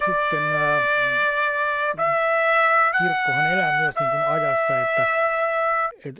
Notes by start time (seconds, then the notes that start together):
0.00 D5
1.97 E5
2.92 F#5
3.95 E5